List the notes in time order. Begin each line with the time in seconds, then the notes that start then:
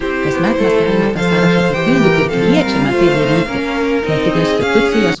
0.00 C4 E4 G4 C5
0.30 B3
0.58 A3 A4
0.86 G3
1.13 F3 A4 C5 F5
1.73 E3 G4 G5
2.00 A#4
2.28 F3 C4 A4 F5
2.58 G3 A#4
2.87 A3 F4 C5
3.17 D#4
3.46 A#3 C#4 A#4
4.02 C4 D#4 D#5
4.32 G#4
4.61 C#4 F5
4.91 D#4 F#5